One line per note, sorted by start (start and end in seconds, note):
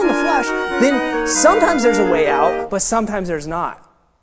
0.00 0.44 D4
0.00 0.44 F4
0.00 0.89 A#4
0.00 0.44 G#5
0.44 0.66 D#4
0.44 0.66 F#4
0.44 1.34 F#5
0.67 0.89 C#4
0.67 0.88 F4
0.88 1.10 B3
0.88 1.77 D#4
0.88 1.12 D#5
1.10 1.33 A#3
1.10 1.34 C#5
1.34 1.78 G#3
1.34 1.79 B4
1.34 2.22 F5
1.78 2.23 A#3
1.78 2.24 D4
1.78 2.04 A#4
2.04 2.24 G#4
2.22 2.69 D#3
2.22 2.69 A#3
2.22 2.69 G4
2.22 2.67 D#5